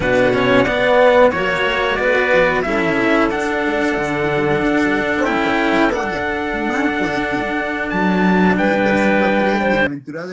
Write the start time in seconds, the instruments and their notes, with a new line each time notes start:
0.00 cello B2 D4, clarinet B4, trumpet F#5
0.33 cello C#4, clarinet C#5
0.64 cello B3, clarinet D5
1.31 cello A#3 F#4, trumpet C#5, clarinet C#5
1.95 cello B3, clarinet B4, trumpet D5
2.62 cello C#4 E4, clarinet A4, trumpet E5
3.30 cello D4, trumpet F#5
3.96 cello D3
4.62 cello D4
5.23 cello C#4 E4, trumpet G5
5.91 cello D4, trumpet F#5
7.89 cello F#3, trumpet A5
8.57 cello G3, clarinet B4, trumpet G5
9.60 clarinet C5